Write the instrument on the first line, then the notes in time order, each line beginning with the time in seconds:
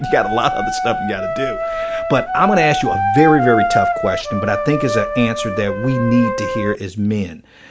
flute
0.00 F#5
1.14 E5
2.26 F#5
2.83 G5
3.38 F5
3.93 E5
4.24 D5
5.66 C5